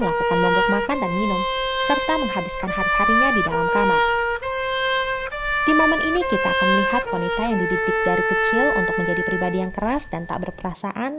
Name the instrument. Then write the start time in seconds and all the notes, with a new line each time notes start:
oboe
0.00 A#4
0.89 C5
2.66 D5
3.50 A#4
4.41 C5
5.31 D5
6.20 C5
7.05 A#4
7.50 A4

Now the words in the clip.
melakukan mogok makan dan minum, serta menghabiskan hari-harinya di dalam kamar. Di momen ini kita akan melihat wanita yang dididik dari kecil untuk menjadi pribadi yang keras dan tak berperasaan